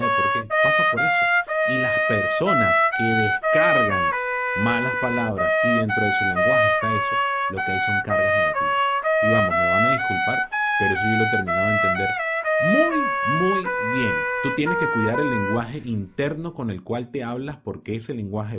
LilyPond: \new Staff \with { instrumentName = "trumpet" } { \time 4/4 \tempo 4 = 123 cis''4 dis''4 f''4 dis''4~ | dis''4 e''4 fis''4 dis''4 | cis''8 b'2~ b'8 dis''4 | fis''4 dis''4 cis''4. fis''8~ |
fis''8 dis''4 cis''4 dis''4 e''8~ | e''8 fis''4 gis''4 fis''4 e''8~ | e''8 fis''8 e''8 dis''4 cis''4. | b'2 ais'4 b'4 | }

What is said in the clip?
de por qué. Pasa por eso. Y las personas que descargan malas palabras y dentro de su lenguaje está eso, lo que hay son cargas negativas. Y vamos, me van a disculpar, pero eso yo lo he terminado de entender muy, muy bien. Tú tienes que cuidar el lenguaje interno con el cual te hablas porque ese lenguaje